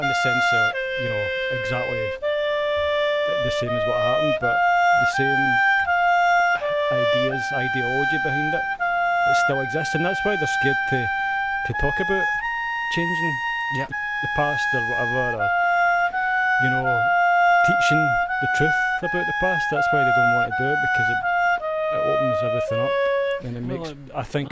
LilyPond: \new Staff \with { instrumentName = "clarinet" } { \time 4/4 \tempo 4 = 82 f''4 c''2 d''4~ | d''4 dis''4 f''4 g''4 | f''4 d''4 g''2 | f''4 g''2. |
gis''4 ais''2 gis''4~ | gis''4 f''4 fis''4 f''4~ | f''4 fis''4 gis''4 f''4 | fis''4 f''8 dis''4. cis''4 | }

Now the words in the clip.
in the sense of you know exactly th- the same as what happened, but the same ideas, ideology behind it, it still exists, and that's why they're scared to to talk about changing yeah. the past or whatever, or you know, teaching the truth about the past. That's why they don't want to do it because it it opens everything up, and it Well, makes. um, I think